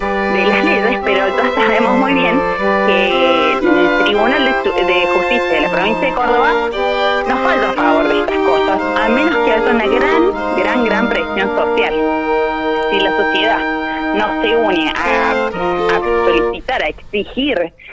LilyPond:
<<
  \new Staff \with { instrumentName = "oboe" } { \time 4/4 \tempo 4 = 116 d''2 e''2 | d''2 e''4 f''4 | g''4 a''2. | f''4 g''4 dis''4 f''4 |
g''4 f''2 dis''4 | f''2. g''4~ | g''1~ | g''4 f''4 dis''4 d''4 | }
  \new Staff \with { instrumentName = "violin" } { \time 4/4 b'2 c''2~ | c''4 b'4 c''4 b'4 | c''1 | ais'4 d''4 c''4 ais'8 gis'8 |
g'4 c''4 ais'8 gis'8 g'4 | c''4 ais'2.~ | ais'1~ | ais'4 c''4 ais'8 a'8 ais'4 | }
  \new Staff \with { instrumentName = "saxophone" } { \time 4/4 g'2. a'4~ | a'4 g'2 f'4 | g'4 f'2 dis'4 | d'4 g'2 f'4 |
dis'2 d'4 dis'4~ | dis'2 d'4 dis'4~ | dis'1~ | dis'4 c'4 f'2 | }
  \new Staff \with { instrumentName = "bassoon" } { \time 4/4 g2 c'8 b8 a8 g8 | f4 g4 c'4 d'4 | e'4 f'2 f4 | ais4 b4 c'4 d'4 |
dis'4 gis4 ais4 c'8 ais8 | gis4 g8 gis8 ais4 dis4~ | dis2. dis'4~ | dis'4 a4 f4 ais4 | }
>>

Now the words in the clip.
de las leyes, pero ya sabemos muy bien que el Tribunal de, Justicia de la provincia de Córdoba no falla a favor de estas cosas, a menos que haya una gran, gran, gran presión social. Si la sociedad no se une a, solicitar, a exigir